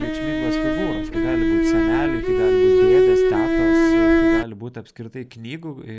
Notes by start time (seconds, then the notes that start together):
0.00 D#4
1.13 E4
2.23 F#4
3.33 E4